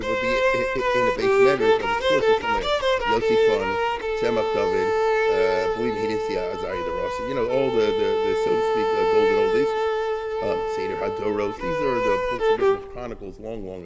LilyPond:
\new Staff \with { instrumentName = "violin" } { \time 4/4 \tempo 4 = 150 c''2 b'4 g'4 | a'8 ais'8 c''8 a'8 ais'8 d''8 c''8 ais'8 | a'4 ais'4 a'2~ | a'1~ |
a'8. b'2 a'4~ a'16~ | a'1~ | a'1~ | a'4 b'2 a'8 g'8 | }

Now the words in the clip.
would be in a base medrash of sorts something like Yosippon, Tzemach David. Uh, believe me, he didn't see Azariah de Rossi. You know, all the, the, the so to speak, uh, golden oldies. Um, Seder Hadoros. These are the books written of chronicles long, long